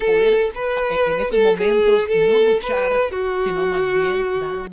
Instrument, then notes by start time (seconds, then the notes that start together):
violin
0.00 A4
0.54 B4
1.30 A4
1.58 G#4
2.08 A4
2.62 B4
3.11 F#4